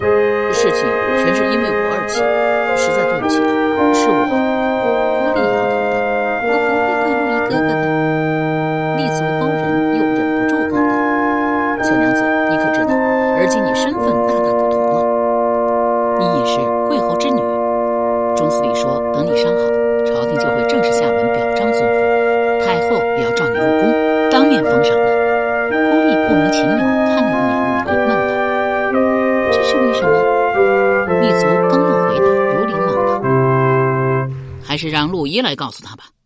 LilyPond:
<<
  \new Staff \with { instrumentName = "trumpet" } { \time 4/4 \tempo 4 = 56 dis''2 f''4 g''4~ | g''4 f''2 g''4~ | g''2 gis''4 g''4 | a''4 ais''2.~ |
ais''2. f''4~ | f''2 g''4 f''4 | g''4 gis''4 g''4 dis''4 | f''4 e''8 d''4. c''4 | }
  \new Staff \with { instrumentName = "horn" } { \time 4/4 c''2 d''8 c''8 ais'4 | c''2 ais'2~ | ais'1 | c''4 d''2.~ |
d''1~ | d''2 dis''4 d''4 | dis''2 d''4 c''4~ | c''8 b'8 c''4. b'8 g'4 | }
  \new Staff \with { instrumentName = "trombone" } { \time 4/4 gis'2. g'8 f'8 | dis'2 d'4 dis'4~ | dis'2 f'4 dis'4~ | dis'4 f'2.~ |
f'2 ais'2~ | ais'1~ | ais'4 dis'8 f'8 g'2 | f'8 g'8 a'4 g'8. f'16 e'4 | }
  \new Staff \with { instrumentName = "tuba" } { \time 4/4 gis8 ais8 c'8 gis8 ais4 dis'8 d'8 | c'8 ais8 gis4 ais4 dis4~ | dis4 dis'4 d'4 dis'4 | c'4 ais2.~ |
ais1~ | ais2 dis'4 ais4 | dis'8 d'8 c'4 b4 c'8 ais8 | a8 g8 f4 g4 c4 | }
>>